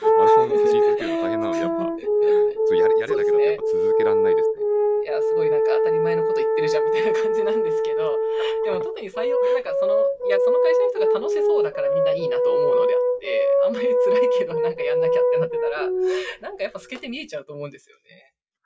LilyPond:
\new Staff \with { instrumentName = "horn" } { \time 4/4 \tempo 4 = 118 a'4 gis'4 e'2 | gis'4 a'4 gis'4 a'4~ | a'4 gis'4 a'2~ | a'1~ |
a'2 b'4 cis''4 | b'4. a'8 gis'4 cis''4 | b'2 cis''4 b'4~ | b'8 ais'8 b'4. ais'8 fis'4 | }